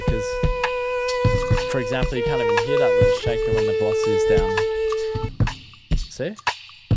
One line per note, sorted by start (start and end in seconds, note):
0.00 2.12 B4
2.15 2.66 A#4
2.66 3.19 B4
3.21 5.29 A4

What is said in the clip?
because for example, you can't even hear that little shaker when the velocity is down. See?